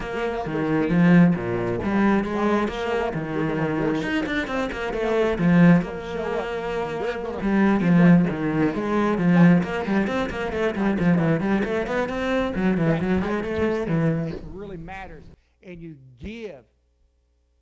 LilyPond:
\new Staff \with { instrumentName = "cello" } { \time 4/4 \tempo 4 = 134 ais4 dis4 f4 ais,4 | g4 gis4 ais4 dis4~ | dis4 dis'8 d'8 c'8 ais8 a4 | f4 ais2.~ |
ais8 g4 f4 dis4 gis8~ | gis8 f4 ais8 g8 c'8 ais8 a8 | g8 f8 e8 g8 a8 b8 c'4 | fis8 e8 fis8 gis8 a4 e4 | }